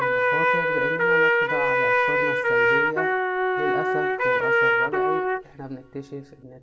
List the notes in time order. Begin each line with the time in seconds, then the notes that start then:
0.00 B4
0.99 A#4
1.48 B4
2.43 A#4
2.96 F#4
4.19 B4
4.40 A#4
4.92 F#4